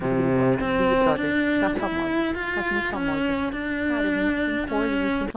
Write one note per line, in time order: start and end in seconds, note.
0.00 0.59 C3
0.59 1.16 C4
1.16 1.75 D4
1.79 2.34 E4
2.34 2.93 F4
2.93 3.52 C#4
3.52 4.68 D4
4.68 5.26 C#4